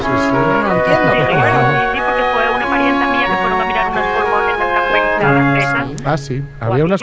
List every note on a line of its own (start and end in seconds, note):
0.00 0.66 C#4
0.00 0.65 E4
0.00 0.32 G#4
0.00 0.68 C#5
0.32 0.64 A#4
0.64 1.31 B3
0.64 2.62 F#4
0.64 1.29 B4
0.64 1.31 D#5
1.31 1.95 A#3
1.31 1.97 C#5
1.31 1.94 F#5
1.94 2.61 B3
1.94 2.60 D#5
1.94 3.24 G#5
2.60 3.27 C#4
2.60 3.27 F4
2.60 3.91 C#5
3.24 3.93 F#3
3.24 4.57 F#4
3.24 3.89 A#5
3.91 5.21 G#3
3.91 4.24 C5
3.91 5.22 G#5
4.24 4.57 A#4
4.57 4.90 F4
4.57 5.21 C5
4.91 5.24 D#4
5.21 5.87 C#3
5.21 5.89 C#4
5.21 5.86 G#4
5.21 5.87 F5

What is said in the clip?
sí, sí. Yo no entiendo, Sí, pero bueno. Sí, sí, porque fue una parienta mía que fueron a mirar unas furgonetas camperizadas de esas. Sí. Ah, sí, había unas